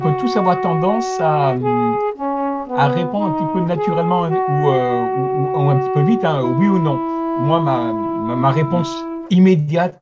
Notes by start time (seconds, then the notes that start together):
0.00 F#4
1.60 G#4
2.15 C#4
2.66 B3
3.16 D#4
3.73 G#4
4.24 F#4
6.36 E4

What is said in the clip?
peut tous avoir tendance à, à répondre un petit peu naturellement ou, euh, ou, ou, un petit peu vite, hein, oui ou non. Moi, ma, ma, réponse immédiate,